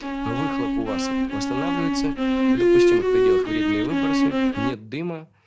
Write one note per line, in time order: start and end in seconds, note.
0.01 0.85 C#4
0.85 1.28 C4
1.29 2.16 C#4
2.16 2.57 C4
2.57 3.00 F4
3.00 3.44 F#4
3.46 3.89 D#4
3.89 4.30 C#4
4.30 4.51 C4
4.53 4.74 C#4